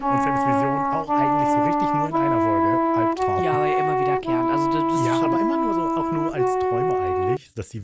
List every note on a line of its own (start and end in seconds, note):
0.00 1.05 C#4
1.05 2.09 D4
2.09 3.14 E4
3.14 4.20 F#4
4.21 6.31 E4
6.33 7.37 F#4